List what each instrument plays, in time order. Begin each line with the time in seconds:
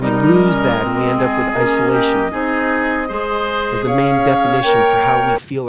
0.00 bassoon G3, clarinet D#4, oboe A#4, flute D#5
0.39 clarinet C#4
0.78 bassoon G#3, clarinet C4
1.17 oboe G#4
1.53 bassoon A#3, clarinet C#4
1.92 oboe G4
2.30 bassoon C4, clarinet D#4, oboe G#4
3.08 bassoon G#3, clarinet G#4, oboe C5
3.85 bassoon C#4, oboe C#5, flute F5
4.61 bassoon A#3, clarinet A#4, flute G5